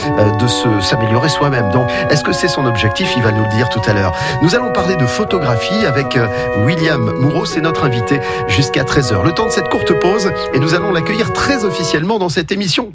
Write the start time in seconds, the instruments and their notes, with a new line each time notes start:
0.00 tuba D4, trombone F#4, horn A4, trumpet A5
0.39 horn B4
0.73 tuba C#4, horn C#5
1.51 tuba B3, horn D5, trumpet G#5
2.24 tuba C#4, trombone F4, horn C#5
3.00 tuba F#3, trombone F#4, trumpet A5
3.76 trumpet A#5
4.51 tuba B3, horn B4, trumpet D#5
5.25 tuba A#3, horn C#5, trumpet E5
6.01 tuba B3, horn B4, trumpet D#5
6.74 tuba E3, trombone G#4, trumpet C#5
7.50 tuba F#3, trombone F#4, horn A#4
9.00 tuba B3, horn B4, trumpet D#5
9.40 tuba A#3
9.76 tuba G#3, trombone G#4
10.16 tuba F#3
10.50 tuba E3, trumpet C#5
11.23 tuba F#3, trombone F#4, horn A#4
11.62 trombone E4